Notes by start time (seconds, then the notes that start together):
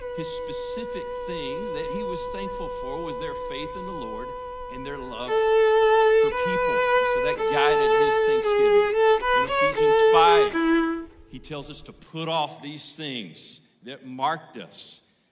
0.00 B4
5.27 A4
6.31 B4
7.38 A4
8.43 G#4
8.93 A4
9.21 B4
9.47 C#5
9.75 A4
10.24 G#4
10.53 E4